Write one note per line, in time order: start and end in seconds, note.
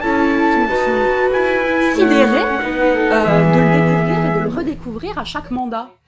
0.00 0.66 C#4
0.00 0.67 E4
0.00 0.67 A4
0.00 1.29 A5
0.67 1.31 D#4
0.67 1.63 F#4
0.67 1.96 B4
1.32 1.94 E4
1.32 1.96 G#5
1.63 2.28 E4
1.94 2.59 A3
1.94 2.61 C#5
1.94 3.22 F#5
2.28 2.45 D#4
2.47 2.60 C#4
2.60 3.26 B3
2.60 3.24 D#4
2.60 2.94 B4
2.94 3.25 A4
3.22 4.55 E3
3.22 4.54 G#4
3.22 4.51 E5
3.30 4.59 B3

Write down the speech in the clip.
sont sidérés euh, de le découvrir et de le redécouvrir à chaque mandat.